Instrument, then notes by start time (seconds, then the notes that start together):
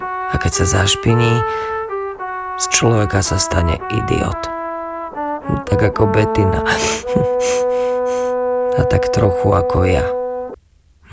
trombone
0.00 F#4
0.52 G4
1.08 A4
1.88 G4
2.19 F#4
3.25 E4
3.79 F#4
4.30 E4
5.14 D4
5.42 C#4
5.66 B3
5.95 A3
7.02 B3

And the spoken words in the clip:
A keď sa zašpiní, z človeka sa stane idiot. Tak ako Betina. A tak trochu ako ja.